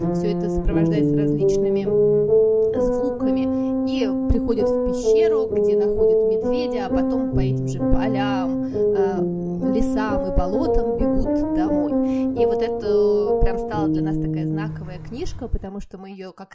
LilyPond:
\new Staff \with { instrumentName = "tuba" } { \time 4/4 \tempo 4 = 131 f4. e8 d4 g4 | gis4 a4 b4 c'4~ | c'2 b4 a4 | gis4 a4 b4 c'4 |
c4 c'2 gis8 g8 | f4 c'4 cis'4 c'16 ais8. | c'8 d'8 dis'8 d'8 c'4 ais4 | gis4 ais4 dis2 | }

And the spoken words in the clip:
Все это сопровождается различными звуками и приходят в пещеру, где находят медведя, а потом по этим же полям, э, лесам и болотам бегут домой. И вот это прям стала для нас такая знаковая книжка, потому что мы ее как